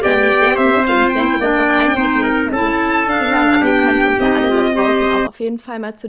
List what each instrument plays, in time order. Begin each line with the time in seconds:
0.00 tuba B3, clarinet G4, trumpet D5, violin G5
0.55 tuba C4, trumpet C5, violin E5
0.86 clarinet F4, violin F5
1.08 violin G5
1.15 clarinet E4
1.39 tuba A#3, clarinet D4, trumpet D5
1.94 tuba C4, clarinet D#4, trumpet C5
2.22 trumpet A#4
2.50 tuba C#4, clarinet E4, trumpet A4, violin A5
3.06 tuba D4, clarinet D4, violin F5
3.60 tuba B3, trumpet G4, violin G5
4.18 tuba C4, clarinet D#4, violin D#5
4.48 clarinet F4
4.73 clarinet G4, trumpet C5